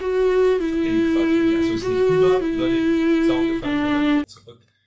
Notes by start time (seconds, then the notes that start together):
0.00 F#4
0.60 E4
1.82 F#4
2.40 E4
3.63 D4